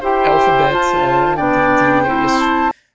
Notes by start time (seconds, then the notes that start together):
0.00 E4 G4 C5 G5
0.69 F4 A5
1.36 B3 D4 D5 G5
2.03 C4 E4 C5
2.39 A5